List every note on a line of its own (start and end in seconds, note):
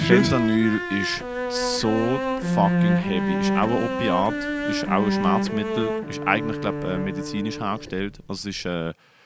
0.00 0.59 E4
0.59 1.20 F4
1.20 1.80 B3
1.82 2.42 C4
2.42 3.02 F3
3.02 3.63 G3
3.65 4.25 C4
4.26 4.85 D4
4.85 5.46 G3
5.48 6.02 A3
6.02 7.84 D3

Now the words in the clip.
Fentanyl ist so fucking heavy. Ist auch ein Opiat, ist auch ein Schmerzmittel, ist eigentlich, glaube äh, medizinisch hergestellt. Also es ist, äh,